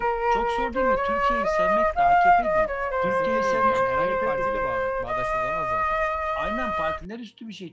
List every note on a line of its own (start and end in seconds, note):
0.00 0.71 A#4
0.74 0.96 C5
0.96 1.44 C#5
1.44 1.92 D#5
1.95 2.42 F5
2.42 2.67 D#5
2.67 2.90 C#5
2.90 5.06 C5
5.06 7.00 D#5